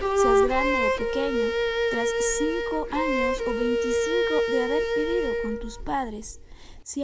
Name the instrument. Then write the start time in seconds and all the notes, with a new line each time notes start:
viola
0.00 G4
0.50 C5
0.97 A#4
2.94 C5
3.38 A#4